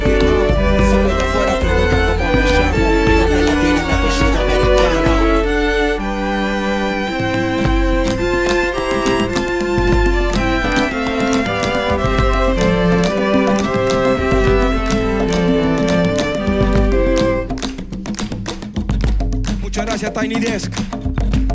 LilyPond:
<<
  \new Staff \with { instrumentName = "violin" } { \time 4/4 \tempo 4 = 110 d''2 e''4 fis''4 | g''4 a''4 fis''2 | d''4 e''4 fis''4 g''4~ | g''2. a''4 |
ais''4 a''2 g''4 | f''2 e''4 d''4~ | d''4 e''2. | d''2. c''4 | }
  \new Staff \with { instrumentName = "violin" } { \time 4/4 a'4 b'4 c''2 | b'4 a'4. b'8 cis''4 | b'4. a'4. b'4~ | b'4 c''2.~ |
c''2~ c''8 d''8 e''4~ | e''4 d''4 c''2 | b'4 c''4 g'4 a'4~ | a'2 g'2 | }
  \new Staff \with { instrumentName = "viola" } { \time 4/4 fis'4 g'2 a'4 | d'4 e'4 d'4 cis'4 | fis'4 e'4 d'2~ | d'4 e'2 f'4 |
g'4 f'2 e'8 d'8 | c'4 g'2 a'4 | g'2 c'2~ | c'2 b4 e'4 | }
  \new Staff \with { instrumentName = "cello" } { \time 4/4 d'4 g4 c'4 b8 a8 | b4 cis'4 d'4 ais4 | b4 cis'4 d'4 g4~ | g4 c'2 f'4 |
e'4 f'2 c'8 b8 | a4 b4 c'4 f4 | g4 c4 c'8 b8 a8 g8 | f8 e8 f8 d8 g4 c4 | }
>>